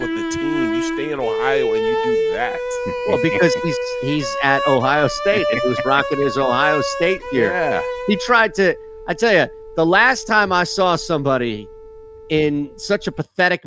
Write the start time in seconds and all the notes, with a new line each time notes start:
0.00 E4
1.21 A4
2.37 B4
4.19 C#5
4.80 D5
5.99 C#5
7.21 B4
8.40 A4